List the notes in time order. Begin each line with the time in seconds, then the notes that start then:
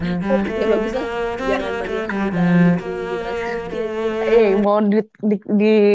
0.00 F3
0.21 G3
0.48 A3
0.93 A#3
1.38 C4
1.60 A#3
1.87 A3
2.09 G3
2.32 F3
2.79 A#3
3.70 A3